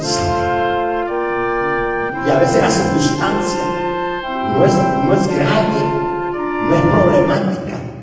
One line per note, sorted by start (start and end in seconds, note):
0.00 1.07 A3
0.00 2.11 F4
0.00 1.05 C5
0.00 1.08 F5
1.06 2.12 A#3
1.06 2.11 D5
1.06 3.16 G5
2.11 3.18 C4
2.11 3.16 E4
2.11 6.32 C5
3.16 4.21 F3
3.16 4.23 F4
3.16 4.21 A5
4.21 5.29 C4
4.21 5.25 E4
4.21 5.27 G5
5.25 6.30 F4
5.25 7.36 F4
5.25 6.34 A5
6.32 7.36 D4
6.32 7.36 D5
6.32 7.36 A#5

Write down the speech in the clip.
saber. Y a veces la circunstancia no es, no es grave, no es problemática,